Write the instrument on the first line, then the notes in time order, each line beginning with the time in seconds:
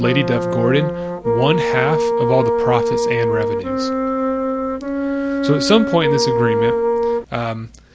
bassoon
0.00 F3
1.23 A#3
3.62 C4
4.79 C#4
6.01 A#3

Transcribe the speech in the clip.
Lady Duff Gordon one half of all the profits and revenues. So at some point in this agreement, um,